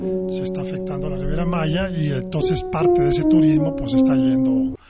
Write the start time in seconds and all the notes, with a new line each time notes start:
0.00 F#3
2.40 F#4
2.80 F4
3.19 D#4
3.56 C#4
3.90 C4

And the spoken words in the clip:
se está afectando la Ribera Maya y entonces parte de ese turismo pues está yendo